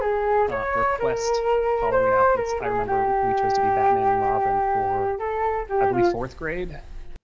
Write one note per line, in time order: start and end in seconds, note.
0.00 0.47 G#4
0.51 0.98 C#5
0.98 1.91 A#4
1.91 2.36 C5
2.36 2.60 A#4
2.61 2.84 G#4
2.86 5.19 G4
5.19 5.66 A4
5.69 5.92 G4
5.92 6.16 F4